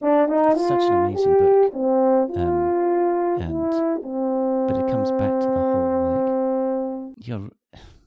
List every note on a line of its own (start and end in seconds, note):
0.01 0.28 D4
0.28 0.55 D#4
0.55 1.12 F4
1.14 1.71 G4
1.73 2.28 C4
2.28 3.42 F4
3.44 4.01 E4
4.02 7.14 C4